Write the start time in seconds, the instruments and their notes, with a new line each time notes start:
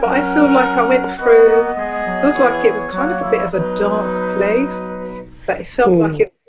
0.00 bassoon F#3, clarinet C#4, oboe A#4, flute F#5
1.16 bassoon B3, clarinet B3, oboe F#4, flute D#5
1.45 bassoon A#3
1.75 bassoon G#3, oboe G#4
2.05 bassoon F#3
2.33 bassoon E3, flute C#5
2.91 bassoon F#3, clarinet A#3, oboe F#4
3.21 oboe E4
3.51 bassoon B2, clarinet F#3, oboe D#4, flute B4